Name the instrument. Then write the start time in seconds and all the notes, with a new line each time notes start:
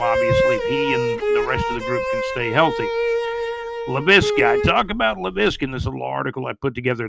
violin
0.00 C5
0.58 A#4
1.20 G#4
1.49 A#4
1.79 C5
2.39 A#4
4.19 G#4